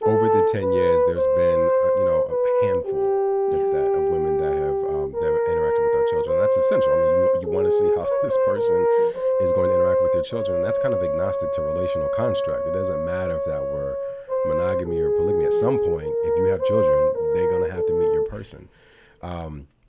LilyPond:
\new Staff \with { instrumentName = "horn" } { \time 4/4 \tempo 4 = 105 a'4 b'4 c''2 | b'4 g'2.~ | g'4 ais'2 c''4~ | c''4 gis'4 cis''8 c''8 ais'4 |
c''2 cis''2~ | cis''1~ | cis''4 c''4 gis'2 | ais'4 c''4 ais'4 a'4 | }